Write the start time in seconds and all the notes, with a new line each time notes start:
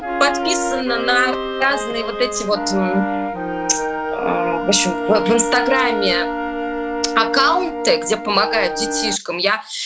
0.00 C#4 F4 G#4 F5
0.41 A#4
0.84 C4 G4 C5 D#5
1.68 G#3 G#4
2.50 D4 A#4 F5
2.89 G3
3.32 F3 D#4 G5
3.75 D#3
4.17 A#3 D4 F5
8.33 D#3 D#4 G5
8.74 D4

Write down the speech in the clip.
подписана на разные вот эти вот, а, в общем, в Инстаграме аккаунты, где помогают детишкам, я